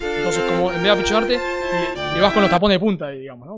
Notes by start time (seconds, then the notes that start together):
0.00 D4 F4 A4 F5
0.33 C4
0.63 A#3 A#4 G5
1.30 F4 C5 A5
1.61 E4
1.95 D2 D5 G5
2.27 C#4 E4 E5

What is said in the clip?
Entonces, como en vez de apichonarte, le, vas con los tapones de punta, digamos, ¿no?